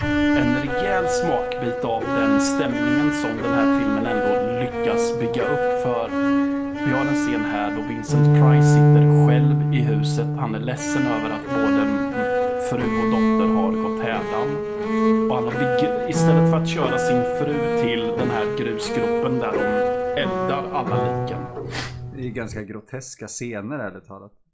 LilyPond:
\new Staff \with { instrumentName = "double bass" } { \time 4/4 \tempo 4 = 89 d'4 b2 cis'4 | d'4 cis'4 b4 ais4 | b4 cis'4 d'2 | d1 |
d'4 cis'4 b4 a4~ | a4 gis4 a4 b4 | e4 b4 ais4 gis4 | ais4 b4 fis4 b,4 | }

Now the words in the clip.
en rejäl smakbit av den stämningen som den här filmen ändå lyckas bygga upp. För vi har en scen här då Vincent Price sitter själv i huset. Han är ledsen över att både fru och dotter har gått hädan. Och han har istället för att köra sin fru till den här grusgropen där de eldar alla liken. Det är ganska groteska scener ärligt talat.